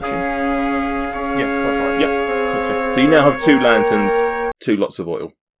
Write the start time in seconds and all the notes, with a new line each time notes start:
0.00 C#3 C#4 G#4 F5
1.10 C#4 G#4 C#5
2.25 C4
3.37 A#3 A#4 G5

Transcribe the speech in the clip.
assume. Yes, that's right. Yeah. Okay. So you now have two lanterns, two lots of oil.